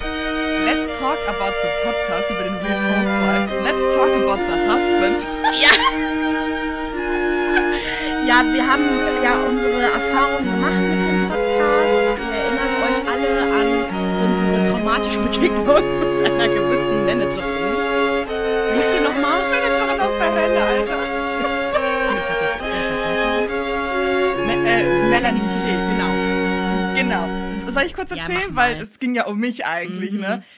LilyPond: <<
  \new Staff \with { instrumentName = "violin" } { \time 4/4 \tempo 4 = 69 fis''4 f''2 g''8 f''8 | dis''4 f''4 g''2 | gis''4 fis''2 f''4 | fis''4 f''4 fis''4 f''4 |
dis''2 cis''2 | f''4 fis''4 f''4 dis''4 | f''4 g''4 gis''4 f''4 | gis''4 fis''2. | }
  \new Staff \with { instrumentName = "violin" } { \time 4/4 dis''4 d''2. | c''4 ais'2.~ | ais'2 gis'2 | ais'4 b'4 ais'4 gis'4 |
ais'4 gis'2. | cis''4 dis''4 cis''4 c''4 | cis''2 dis''4 cis''4~ | cis''8 b'8 ais'2. | }
  \new Staff \with { instrumentName = "viola" } { \time 4/4 ais'2. b'4 | g'4 f'4 dis'2 | f'4 dis'2 cis'4~ | cis'4 gis'4 cis'2~ |
cis'4 c'4 f'2 | gis'4 a'4 gis'2~ | gis'4 ais'4 gis'4. fis'8 | f'4 cis'2. | }
  \new Staff \with { instrumentName = "cello" } { \time 4/4 dis'4 ais2 g4 | c'4 d'4 dis'2 | d'4 dis'4 c'4 cis'4 | fis4 gis4 ais8 c'8 cis'4 |
fis4 gis4 cis2 | cis'4 c'4 cis'4 gis4 | cis'4 c'8 ais8 c'4 cis'4 | cis4 fis2. | }
>>